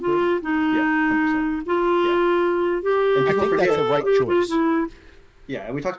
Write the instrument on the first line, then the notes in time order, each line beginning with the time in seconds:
clarinet
0.00 F4
0.41 D#4
1.65 F4
2.82 G4
3.63 A4
4.03 G4
4.26 F4
4.47 E4